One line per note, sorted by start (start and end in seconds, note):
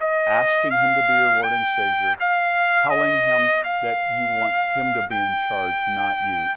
0.00 0.70 D#5
0.70 1.42 F5
1.42 2.15 G5
2.20 2.89 F5
2.89 3.63 D#5
3.63 5.10 F5
5.10 6.55 G5